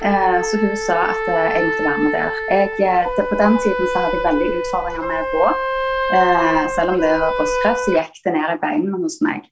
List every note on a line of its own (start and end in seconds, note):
0.00 3.00 A4
3.02 5.00 B4
5.00 6.98 C5
6.98 7.98 B4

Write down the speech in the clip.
så hun sa at jeg måtte være med der. Jeg, på den tiden så hadde jeg veldig utfordringer med å gå. Eh, selv om det var brystkreft, så gikk det ned i beina hos meg.